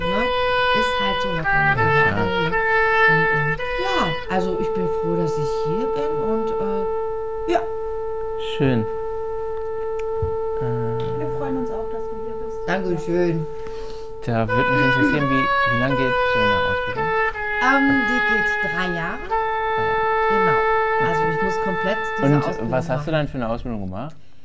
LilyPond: \new Staff \with { instrumentName = "oboe" } { \time 4/4 \tempo 4 = 84 b'2 g'8 a'8 ais'8 a'8~ | a'4 b'4 a'2~ | a'1~ | a'1~ |
a'1~ | a'16 b'4 cis''4 b'4. a'16~ | a'16 gis'2~ gis'8. a'4~ | a'1 | }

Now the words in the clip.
Ne? Ist halt so, hat man ja, Ja, überall. Ne? Und ähm, ja, also ich bin froh, dass ich hier bin und äh, ja, Schön. Äh, Wir freuen uns auch, dass du hier bist. Dankeschön. da würde mich interessieren, wie, wie lange geht so eine Ausbildung? Ähm, die geht drei Jahre, Drei Jahre. genau. Also ich muss komplett diese Und Ausbildung was hast du machen. dann für eine Ausbildung gemacht?